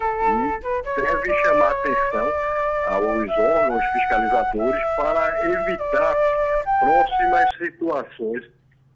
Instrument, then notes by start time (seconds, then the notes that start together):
flute
0.00 A4
0.62 B4
0.84 C#5
1.27 D5
1.69 C#5
2.10 D5
3.27 E5
3.69 F#5
4.57 E5
5.78 D5
6.65 G5
7.09 F#5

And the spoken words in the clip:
e deve chamar atenção aos órgãos fiscalizadores para evitar próximas situações